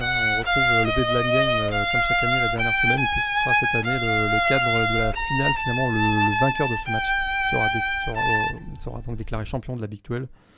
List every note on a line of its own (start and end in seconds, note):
0.00 0.43 F#5
0.46 0.85 F5
0.85 1.70 D#5
1.71 2.57 F5
2.59 2.97 G5
2.97 3.83 G#5
3.84 5.12 F5
5.15 5.56 A#5
5.56 6.85 A5
6.85 8.14 G5
8.14 8.57 A5